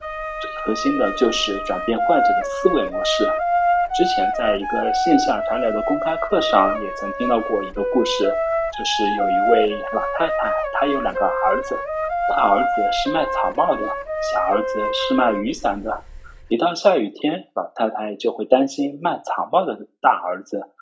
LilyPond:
\new Staff \with { instrumentName = "flute" } { \time 4/4 \tempo 4 = 124 dis''1 | f''4 cis''4 dis''4 f''4 | fis''4 dis''8 gis''8 fis''4 e''4~ | e''4 dis''4 cis''2 |
b'4 e''4 gis''4 f''4 | cis''4 dis''4 cis''4 c''4 | cis''8 dis''8 f''2 c''4 | cis''4 dis''4 c''2 | }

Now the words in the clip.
最核心的就是转变患者的思维模式。之前在一个线下谈聊的公开课上，也曾听到过一个故事，就是有一位老太太，她有两个儿子，大儿子是卖草帽的，小儿子是卖雨伞的。一到下雨天，老太太就会担心卖草帽的大儿子；